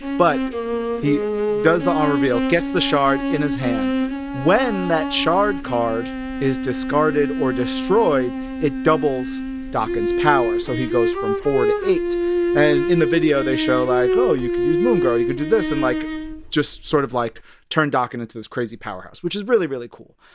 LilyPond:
\new Staff \with { instrumentName = "viola" } { \time 4/4 \tempo 4 = 117 cis'8 c'8 ais4 gis4. cis'8~ | cis'8 c'8 cis'2 c'4 | cis'2. c'4~ | c'1~ |
c'2.~ c'16 f'8.~ | f'8. dis'8 f'8 g'8 gis'8. fis'16 f'8.~ | f'2 dis'4 fis'4 | f'2 dis'2 | }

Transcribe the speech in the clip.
But he does the on reveal, gets the shard in his hand. When that shard card is discarded or destroyed, it doubles Daken's power. So he goes from four to eight. And in the video, they show like, oh, you could use Moon Girl, you could do this, and like just sort of like turn Daken into this crazy powerhouse, which is really, really cool.